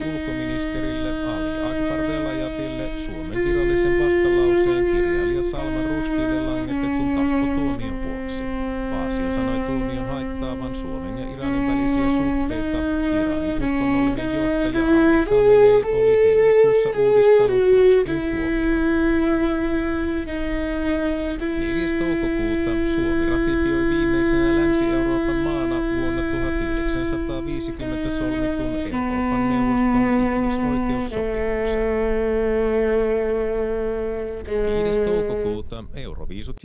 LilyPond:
\new Staff \with { instrumentName = "viola" } { \time 4/4 \tempo 4 = 54 dis'2. f'4~ | f'4 dis'4 cis'4 c'4~ | c'2~ c'16 cis'4 dis'8.~ | dis'16 cis'8 dis'8 e'8 gis'8 a'4 gis'8 fis'16~ |
fis'16 e'2 dis'4 e'8.~ | e'1~ | e'4 dis'4 b2 | a2. gis4 | }